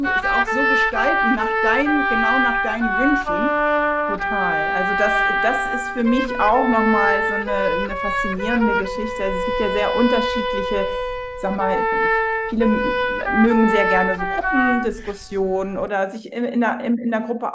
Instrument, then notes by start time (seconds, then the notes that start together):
oboe
0.03 F#4
0.22 G4
0.46 A4
0.93 G4
1.37 A4
1.84 G4
2.79 F#4
3.25 D4
4.18 G4
6.04 C5
6.27 B4
6.53 A4
7.46 B4
7.89 C#5
8.38 B4
8.59 A#4
8.83 B4
11.59 A4
12.59 B4
13.24 G4
13.48 A4
14.17 G4
14.42 F#4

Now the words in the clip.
du es auch so gestalten, nach deinen, genau nach deinen Wünschen? Total. Also das, das ist für mich auch nochmal so eine, eine faszinierende Geschichte. Also es gibt ja sehr unterschiedliche, sag mal, viele mögen sehr gerne so Gruppendiskussionen oder sich in, in, der, in, in der Gruppe